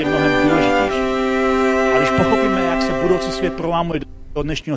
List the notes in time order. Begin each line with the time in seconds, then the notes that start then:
0.00 B3 D4 G4 G5
0.48 F5
0.90 C4 E5